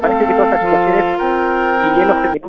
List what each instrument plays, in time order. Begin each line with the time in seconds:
0.00 bassoon A3, clarinet C4, oboe A4, flute F5
0.60 bassoon F3, clarinet F4
1.17 bassoon C4, oboe A#4, flute G5
1.78 clarinet E4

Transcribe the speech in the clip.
parece que todas estas situaciones, si bien nos generó